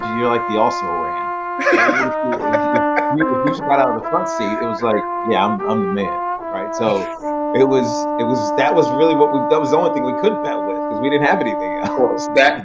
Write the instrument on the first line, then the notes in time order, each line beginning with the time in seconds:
trombone
0.00 F4
1.99 D#4
2.41 D4
3.18 C4
3.59 D4
4.02 E4
4.80 F4
5.59 G4
6.00 F4
6.39 E4
7.19 D4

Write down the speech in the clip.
you're like the also ran. if, you, if, you, if you got out of the front seat, it was like, yeah, I'm I'm the man, right? So it was it was that was really what we that was the only thing we could bet with because we didn't have anything else. That